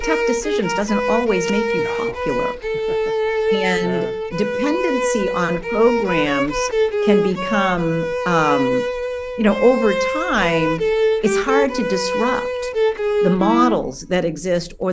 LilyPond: \new Staff \with { instrumentName = "violin" } { \time 4/4 \tempo 4 = 139 ais'4 gis'8 ais'8 b'4 ais'4~ | ais'4 b'4 a'2~ | a'2 b'2~ | b'4 ais'4 b'8 cis''8 b'8 a'8 |
gis'4 cis''4 b'2~ | b'2 c''2 | b'4 a'4 g'8 a'8 b'4~ | b'4. a'8 gis'4 e'4 | }